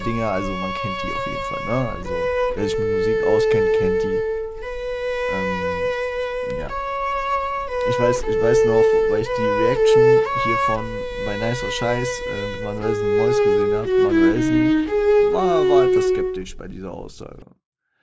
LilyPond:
\new Staff \with { instrumentName = "viola" } { \time 4/4 \tempo 4 = 117 cis''1 | b'4 a'2.~ | a'4 b'2.~ | b'4 cis''2 b'4 |
a'2 b'4 a'4 | cis''4 b'2.~ | b'4 gis'2 fis'8 e'8 | dis'4 gis'4 fis'2 | }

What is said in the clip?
Dinge, also man kennt die auf jeden Fall, ne? Also wer sich mit Musik auskennt, kennt die. Ähm, ja, ich weiß, ich weiß noch, weil ich die Reaction hiervon bei Nice or Scheiß äh, mit Manuelsen und Mois gesehen habe. Manuelsen war, war etwas skeptisch bei dieser Aussage.